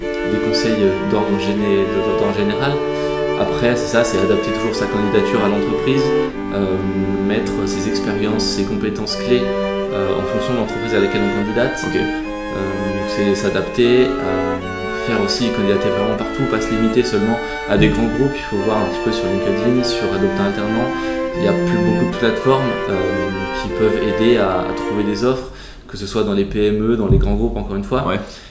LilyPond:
<<
  \new Staff \with { instrumentName = "violin" } { \time 4/4 \tempo 4 = 76 d''2 cis''4 d''4~ | d''4 cis''4 b'4 a'4 | g'2.~ g'8 d''8~ | d''8 dis''4 f''4 g''4 gis''8~ |
gis''4. e''4 fis''4 d''8~ | d''8 e''4 fis''4 a''4.~ | a''4 g''2 a''4 | d''4 g''4 c''4 ais'4 | }
  \new Staff \with { instrumentName = "violin" } { \time 4/4 a'4 ais'4 a'2~ | a'2 g'4 fis'4 | d'2.~ d'8 b'8~ | b'8 c''4 ais'2 c''8~ |
c''4. gis'4 cis''4 b'8~ | b'8 a'2. d''8~ | d''2 c''2 | b'4 c''8 ais'8 a'4 f'4 | }
  \new Staff \with { instrumentName = "viola" } { \time 4/4 f'4 e'2 fis'4~ | fis'4 e'4 d'4. c'8 | b2.~ b8 g'8~ | g'4. f'4 dis'4.~ |
dis'4. cis'4 fis'4.~ | fis'8 e'4 d'2 f'8~ | f'2 e'4 f'4 | g'2 f'8 dis'8 d'4 | }
  \new Staff \with { instrumentName = "cello" } { \time 4/4 d'4 g4 a4 d4~ | d4 a4 b8 g8 d4 | g,2.~ g,8 g8~ | g8 c'4 d'4 dis'4 gis8~ |
gis4. cis'8 b8 a4 b8~ | b8 cis'4 d'2 c'8 | ais8 a8 ais8 g8 c'4 f4 | f'4 dis'8 c'8 f'4 ais4 | }
>>